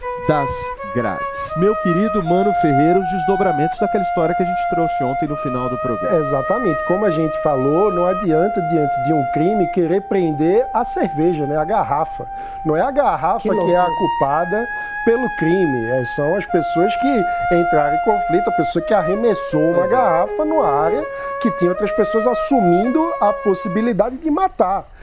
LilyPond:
\new Staff \with { instrumentName = "flute" } { \time 4/4 \tempo 4 = 80 b'4 cis''4 dis''4 f''4 | fis''4 f''2 dis''4~ | dis''2. f''4~ | f''4 g''2.~ |
g''2 ais''4 gis''4~ | gis''2 f''2~ | f''4 dis''8 cis''8 c''4 gis'4 | cis''4 dis''4 f''8 cis''4. | }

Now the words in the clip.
das grades. Meu querido Mano Ferreira, os desdobramentos daquela história que a gente trouxe ontem no final do programa. Exatamente. Como a gente falou, não adianta, diante de um crime, querer prender a cerveja, né? a garrafa. Não é a garrafa que, que é a culpada pelo crime. É, são as pessoas que entraram em conflito, a pessoa que arremessou uma pois é. garrafa é. numa área que tinha outras pessoas assumindo a possibilidade de matar.